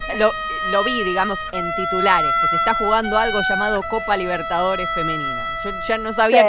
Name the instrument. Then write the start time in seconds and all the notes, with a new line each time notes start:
oboe
0.00 D#5
1.53 E5
3.02 F#5
3.80 E5